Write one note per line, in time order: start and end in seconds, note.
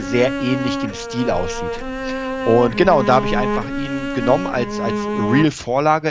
0.00 0.89 C#4
0.89 1.80 A#3
1.80 2.71 C4
2.72 3.62 G#3
3.62 4.52 C#4
4.55 5.45 G#3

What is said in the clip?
sehr ähnlich dem Stil aussieht. Und genau, und da habe ich einfach ihn genommen als, als Real-Vorlage.